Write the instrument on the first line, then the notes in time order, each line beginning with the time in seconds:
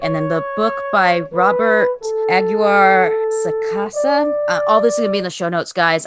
horn
0.00 C#5
1.32 B4
2.01 A4
3.93 D5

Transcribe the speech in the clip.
And then the book by Robert Aguiar Sacasa. Uh, all this is gonna be in the show notes, guys.